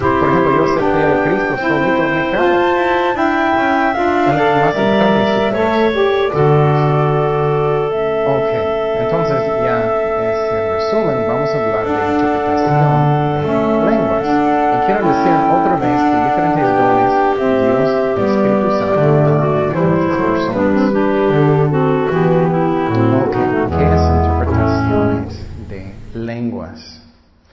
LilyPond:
<<
  \new Staff \with { instrumentName = "flute" } { \time 4/4 \tempo 4 = 76 c''4 g''2 a''4 | g''4 f''4 e''4. d''8~ | d''2 e''2~ | e''2. fis''4~ |
fis''4 e''4 fis''4 g''4 | fis''4 g''4 e''4 d''4~ | d''4 c''4 b'4 a'4 | g'4 fis'4 e'2 | }
  \new Staff \with { instrumentName = "clarinet" } { \time 4/4 g'2 c''2 | e''4. d''4. cis''4 | a'1~ | a'1~ |
a'1~ | a'4 g'2.~ | g'8 fis'8 e'4 d'8 g'4 fis'8~ | fis'8 e'4 dis'8 b4 cis'4 | }
  \new Staff \with { instrumentName = "saxophone" } { \time 4/4 e'4 d'4 e'4 f'4 | e'4 f'8 a'8 ais'4 a'8 g'8 | fis'2 cis'2~ | cis'2. d'4~ |
d'4 cis'4 d'4 e'4 | d'2 c'4 b4 | a4 g8 a8 b16 c'16 d'4 c'8 | b4 c'8 b16 a16 gis4 a8 gis8 | }
  \new Staff \with { instrumentName = "double bass" } { \time 4/4 c'4 b4 c'4 f'8 e'8 | d'8 cis'8 d'4 g4 a4 | d2 a2~ | a2. d'4 |
d4 a4 d'4 cis'4 | d'4 b4 c'4 g4 | d4 e8 fis8 g4 d4 | e4 a,8 b,8 e,4 a,4 | }
>>